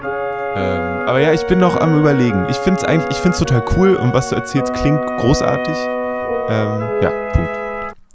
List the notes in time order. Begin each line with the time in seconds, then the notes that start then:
0.00 C#4 G#4 C#5 F5
0.58 B3
1.14 A#3 A#4 F#5
1.73 B3
2.27 C#4 G#4 F5
2.86 B3
3.42 A#3 F#4 F#5
4.52 B3 B4 D#5
6.25 A#3
6.79 G#3 G#4 E5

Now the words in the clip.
Ähm, aber ja, ich bin noch am überlegen. Ich finde es eigentlich, ich finde es total cool und was du erzählst klingt großartig. Ähm, ja, Punkt.